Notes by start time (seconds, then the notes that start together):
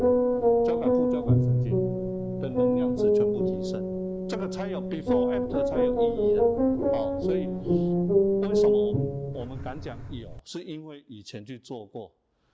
0.00 B3
0.41 A#3
0.84 B3
1.27 B2
1.70 F#3
2.55 B3
2.97 G#3
3.37 F#3
5.07 B3
5.53 C#4
5.75 B3
5.96 A#3
6.16 G#3
6.37 A#3
6.57 C4
6.81 C#4
7.22 F#3
7.68 F3
8.08 G3
8.50 G#3
8.93 C#3